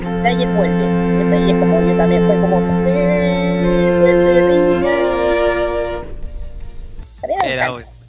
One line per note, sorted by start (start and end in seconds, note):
0.00 4.80 F3
0.00 3.60 C4
0.00 4.83 A4
0.00 3.62 F5
3.60 6.00 F4
3.60 4.82 C5
4.82 6.02 A#3
4.82 6.03 A#4
4.82 6.02 D5